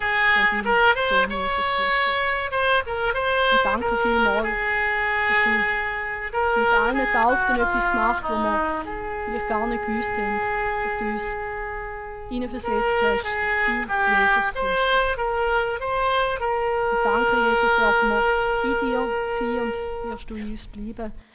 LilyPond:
\new Staff \with { instrumentName = "oboe" } { \time 4/4 \tempo 4 = 95 gis'4 ais'8 c''8 cis''2 | c''8 ais'8 c''4 ais'4 gis'4~ | gis'2 ais'4 gis'8 fis'8 | f'4 dis'4 gis'2~ |
gis'1 | ais'4 gis'4 g'4 c''4 | ais'4 c''4 ais'2~ | ais'1 | }